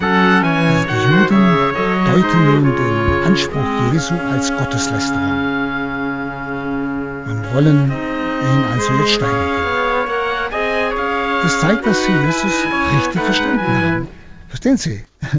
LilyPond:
<<
  \new Staff \with { instrumentName = "oboe" } { \time 4/4 \tempo 4 = 137 fis''4 gis''4 fis''4 e''4 | dis''2 cis''2 | dis''4 f''2.~ | f''1~ |
f''2 dis''2~ | dis''4 f''2 fis''4 | gis''4 f''2 fis''4 | gis''2 fis''4 gis''4 | }
  \new Staff \with { instrumentName = "trumpet" } { \time 4/4 a'4 cis''4. c''8 cis''4~ | cis''4 c''4 gis'2~ | gis'1~ | gis'1~ |
gis'1 | c''4 cis''2. | dis''4 cis''2 b'4~ | b'4 cis''4 b'2 | }
  \new Staff \with { instrumentName = "clarinet" } { \time 4/4 cis'2 fis'4 gis'4 | a'8 fis'8 dis'8 gis'16 fis'16 f'2 | c'4 cis'2.~ | cis'1~ |
cis'2 dis'2 | gis'2. ais'4 | gis'2. fis'4 | e'2 dis'4 e'4 | }
  \new Staff \with { instrumentName = "cello" } { \time 4/4 fis4 e4 dis4 cis4 | fis4 gis4 cis2 | gis4 cis'2 cis4~ | cis1~ |
cis4 cis'4 c'2 | gis4 cis'4 b4 ais4 | c'4 cis'2 dis'4 | e'8 dis'8 cis'8 b8 a8 gis8 fis8 e8 | }
>>